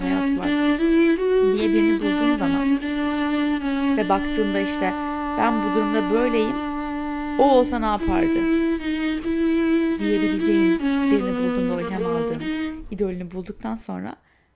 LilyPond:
\new Staff \with { instrumentName = "viola" } { \time 4/4 \tempo 4 = 150 cis'4 d'4 e'4 fis'4 | e'4 d'4 cis'4 d'4~ | d'4 cis'4 d'2~ | d'1~ |
d'1 | e'2 dis'4 e'4~ | e'4 dis'4 e'4 cis'4 | b4. ais16 gis16 ais4 dis'4 | }